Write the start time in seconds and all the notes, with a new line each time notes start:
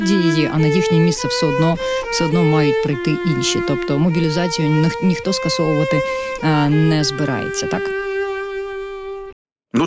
0.00 E4
0.57 A4
1.17 B4
1.76 C5
2.03 A#4
2.31 A4
2.91 F4
4.08 A#4
5.24 C5
6.38 A#4
6.70 G#4
6.98 G4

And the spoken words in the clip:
дії, а на їхнє місце все одно все одно мають прийти інші. Тобто мобілізацію ніхто скасовувати е, не збирається, так. Ну